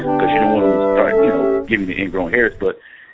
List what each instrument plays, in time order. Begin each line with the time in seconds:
0.00 tuba B3, saxophone D4, horn G4, flute G5
0.30 tuba A3, horn A4
0.57 tuba G3, horn B4, flute E5
1.09 tuba A3, saxophone C#4, horn A4
1.38 horn G4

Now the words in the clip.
because you don't want them to start, you know, giving the ingrown hairs. But